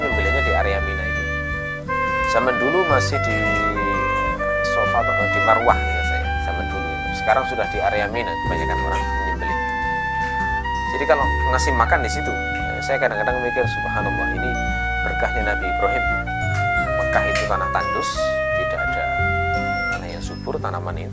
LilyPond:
\new Staff \with { instrumentName = "trumpet" } { \time 4/4 \tempo 4 = 96 e''4 d''2 c''4 | d''4 e''4 c''4 d''4 | e''4 fis''4 g''2~ | g''4 ais''2 a''4~ |
a''4 ais''2 fis''4~ | fis''4 gis''2 fis''4~ | fis''4 f''4 fis''8 f''8 dis''4 | cis''4 dis''4 f''2 | }